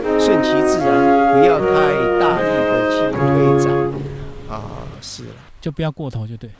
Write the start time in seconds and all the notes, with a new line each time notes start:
0.00 C4 D#4 G#4 D#5
0.41 F#4
0.78 C#4 F4 G#4 F5
1.17 G#4
1.55 F#3 F#4 A#4 D#5
1.97 F4
2.34 G#3 D#4 C5
3.11 C#3 F4 G#4 C#5